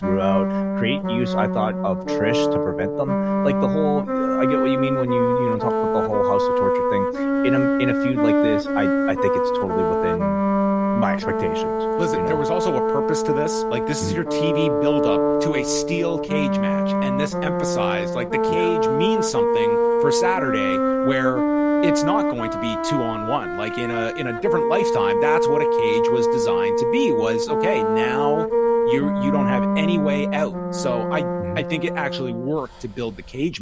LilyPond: \new Staff \with { instrumentName = "bassoon" } { \time 4/4 \tempo 4 = 59 g4 fis4 d4 g4 | c'4 b8 a8 b4 cis'4 | d'8 cis'8 b8 a8 g4 a4~ | a2 d2 |
g4 f4 a4 ais4 | c'4 d'4 e'4 f'4 | ais2. a4 | ais8 g4. f2 | }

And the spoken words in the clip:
throughout. Great use, I thought, of Trish to prevent them. Like the whole, I get what you mean when you you know talk about the whole House of Torture thing. In a in a feud like this, I I think it's totally within my expectations. Listen, you know? there was also a purpose to this. Like, this is Mhm. your TV buildup to a steel cage match. And this emphasized, like, the cage means something for Saturday where it's not going to be two on one. Like in a in a different lifetime, that's what a cage was designed to be. Was okay, now you you don't have any way out. So I Mhm. I think it actually worked to build the cage